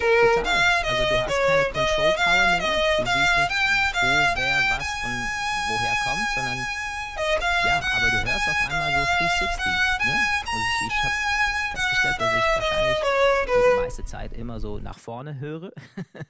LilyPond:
\new Staff \with { instrumentName = "violin" } { \time 4/4 \tempo 4 = 138 ais'4 f''4 dis''4 cis''4 | dis''4 f''4 dis''4 f''4 | g''4 f''4 g''4 gis''4~ | gis''1~ |
gis''8 dis''8 f''4 fis''4 gis''4 | f''2 fis''4 gis''4 | ais''4 gis''2 fis''4 | e''4 dis''4 cis''4 b'4 | }